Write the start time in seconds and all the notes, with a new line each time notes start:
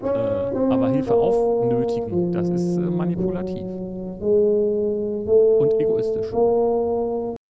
0.02 C#4
0.54 C4
1.06 A#3
2.11 F3
3.17 F#3
4.20 G#3
5.25 A3
6.32 A#3